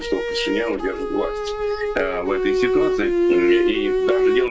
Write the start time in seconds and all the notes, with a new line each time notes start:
0.00 A#4
0.79 G#4
2.26 F#4
3.00 F4
3.73 F#4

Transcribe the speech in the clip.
что Пашинян удержит власть в этой ситуации. И даже дело